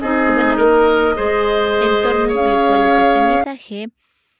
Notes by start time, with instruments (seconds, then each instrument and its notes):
0.00 bassoon C4, clarinet D#4, oboe G#4, flute D#5
0.56 bassoon A#3, oboe A#4
1.14 bassoon G#3, clarinet G#4, oboe C5
2.28 bassoon C#4, oboe C#5
2.35 flute F5